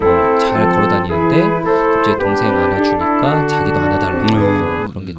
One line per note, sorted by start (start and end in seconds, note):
0.00 0.53 A3
0.00 1.08 C4
0.00 0.52 E4
0.00 1.10 A4
0.53 1.08 F3
0.53 1.08 A4
1.08 1.62 E3
1.08 2.17 E4
1.08 1.63 G#4
1.08 1.64 B4
1.63 2.17 A3
1.63 2.18 A4
1.63 2.20 C5
2.18 2.44 B3
2.18 4.87 D4
2.18 2.99 G4
2.18 2.74 B4
2.44 2.72 C4
2.74 3.29 D4
2.74 4.37 A4
2.99 3.25 E4
3.25 3.81 D3
3.25 4.34 F#4
3.81 4.08 D4
4.11 4.38 C4
4.35 4.87 B3
4.35 4.87 G#4
4.35 4.87 B4